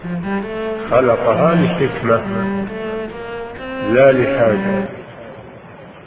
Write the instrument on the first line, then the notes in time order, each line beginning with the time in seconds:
cello
0.02 F3
0.23 G3
0.42 A3
0.90 A#3
1.33 F3
1.79 A#3
2.02 A3
2.23 G3
2.68 A3
3.09 A#3
3.58 C4
3.99 C#4
4.44 G3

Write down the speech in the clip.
خلقها لحكمة لا لحاجة.